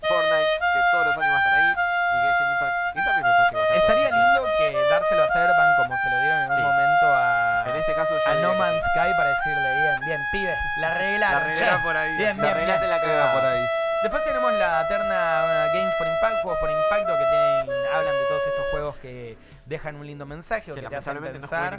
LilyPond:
\new Staff \with { instrumentName = "clarinet" } { \time 4/4 \tempo 4 = 102 dis''4 f''4 g''4 f''4~ | f''4 g''8 f''8 dis''4 f''8 dis''8 | d''8 dis''8 f''4 g''4 f''4~ | f''4 dis''2 f''4 |
g''4 gis''2.~ | gis''4 e''2. | dis''4 e''2. | dis''4 e''4 cis''2 | }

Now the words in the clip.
Fortnite, que todos los años va a estar ahí. Y Genshin Impact, que también me parece que va a estar Estaría lindo que dárselo a Cyberpunk como se lo dieron en un momento a, En este caso yo a diría No Man's sí. Sky para decirle bien, bien, pibe, la regla. La arreglaron por ahí, Bien, La bien, bien. la cagada. por ahí. Después tenemos la terna uh, Game for Impact, juegos por impacto que tienen, hablan de todos estos juegos que dejan un lindo mensaje o Que que, te hacen no pensar.